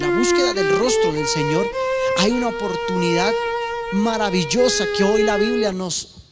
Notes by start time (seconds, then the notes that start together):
0.00 F4
0.54 G4
0.85 A4
1.15 A#4
1.72 C5
2.29 A#4
4.56 G#4